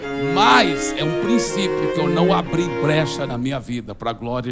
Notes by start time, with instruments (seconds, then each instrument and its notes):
0.00 cello C#3, viola C#4, violin G#4 F5
0.50 cello C#4
0.74 viola D#4
0.96 cello A#3, viola F4, violin A#4 D#5
1.24 violin C#5
1.47 cello D#3, viola F#4, violin C5
1.95 cello F3, viola F4, violin A4
2.21 viola D#4
2.43 cello A#2, viola C#4, violin F4 A#4